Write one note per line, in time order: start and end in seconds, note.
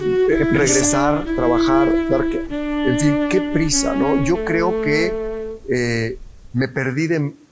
0.00 0.31 F#4
0.31 0.62 E4
0.66 1.25 D4
1.25 2.49 E4
2.49 3.71 D4
3.71 4.33 C#4
4.33 5.57 A3